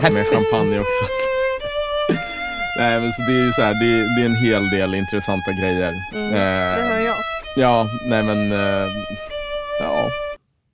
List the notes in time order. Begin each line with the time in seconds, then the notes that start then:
0.00 A4
0.80 B4
1.06 C5
1.60 D5
2.13 F5
3.18 E5
3.71 F5
4.26 F#5
4.78 G#5
6.12 F#5
6.35 E5
7.43 D#5
9.30 D5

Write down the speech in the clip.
Häftigt. champagne också. Nej men så det är ju så här, det, det är en hel del intressanta grejer. Mm, Eh, Det hör jag. Ja, nej men eh, ja.